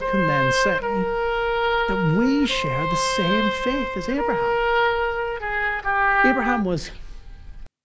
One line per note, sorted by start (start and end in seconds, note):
0.00 0.81 C5
0.81 2.48 A#4
2.49 4.16 C5
4.17 5.40 A#4
5.40 5.82 G#4
5.83 6.67 G4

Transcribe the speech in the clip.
can then say that we share the same faith as Abraham. Abraham was,